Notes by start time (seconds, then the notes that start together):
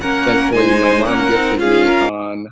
0.00 A#3 C#4 A#4 F#5
0.51 G#3 D#4 C5 G#5
1.04 A#3 C#4 A#4 F#5
1.32 C4 D#4
1.56 C#4 F4 G#4 F5
1.86 A#4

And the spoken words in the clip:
Thankfully, my mom gifted me on